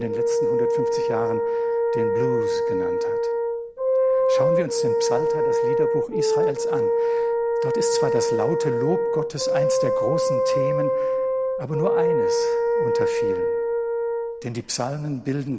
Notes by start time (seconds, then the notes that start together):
0.00 A#4
3.77 C5
4.67 A#4
6.10 A4
6.54 A#4
9.37 C5
11.71 A#4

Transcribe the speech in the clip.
den letzten 150 Jahren den Blues genannt hat. Schauen wir uns den Psalter, das Liederbuch Israels an. Dort ist zwar das laute Lob Gottes eins der großen Themen, aber nur eines unter vielen. Denn die Psalmen bilden